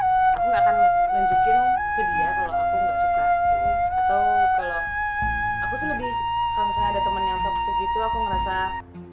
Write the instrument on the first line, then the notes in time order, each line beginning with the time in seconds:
flute
0.00 F#5
0.36 F5
1.07 F#5
1.76 G#5
2.50 F5
3.90 F#5
4.59 G#5
6.00 A#5